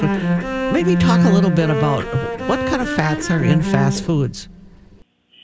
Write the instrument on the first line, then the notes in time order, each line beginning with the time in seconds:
cello
0.00 G3
0.21 F3
0.41 C4
0.79 F3
1.59 A3
2.02 A#3
2.39 C4
2.83 D4
3.00 D#4
3.21 F4
3.40 F3
3.62 G3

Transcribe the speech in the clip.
food. Maybe talk a little bit about what kind of fats are in fast foods.